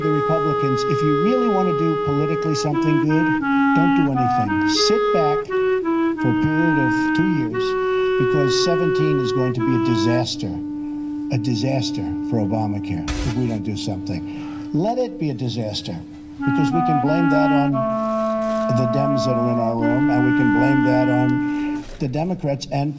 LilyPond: \new Staff \with { instrumentName = "clarinet" } { \time 4/4 \tempo 4 = 88 gis'1 | e'8 dis'8 cis'4 b8 dis'8 gis'4 | fis'8 e'8 dis'2 fis'4~ | fis'2 e'4 d'4~ |
d'1~ | d'1 | cis'8 b8 cis'4 a2~ | a4 d'2. | }